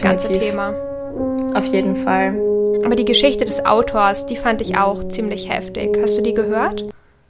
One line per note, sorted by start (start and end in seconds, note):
0.00 1.14 C#4
1.16 2.31 C4
2.31 3.46 G#3
3.46 4.61 C#4
4.66 5.75 F#3
5.75 6.91 G#3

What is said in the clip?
Das ganze Thema. Auf jeden Fall. Aber die Geschichte des Autors, die fand ich auch ziemlich heftig. Hast du die gehört?